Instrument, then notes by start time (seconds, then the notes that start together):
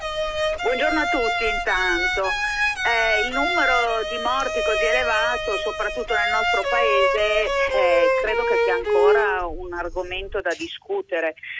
violin
0.00 D#5
0.58 F5
1.66 F#5
2.23 G#5
2.75 F#5
3.32 F5
3.86 D#5
6.08 F5
6.63 C#5
7.17 D#5
7.46 C#5
7.69 C5
8.27 A#4
8.84 G#4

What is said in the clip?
Buongiorno a tutti intanto. Eh, il numero di morti così elevato, soprattutto nel nostro paese, eh, credo che sia ancora un argomento da discutere.